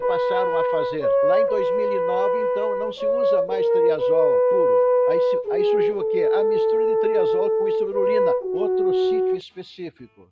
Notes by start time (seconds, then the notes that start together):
0.00 B4
0.99 C#5
1.48 B4
2.97 C#5
3.48 A#4
3.97 B4
5.44 G#4
5.97 A4
7.92 B4
8.41 F#4